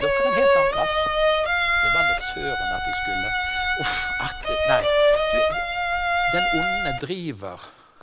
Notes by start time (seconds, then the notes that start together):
0.00 C#5
0.72 D#5
1.45 F5
2.20 F#5
4.44 D#5
4.82 D5
5.15 D#5
5.52 F5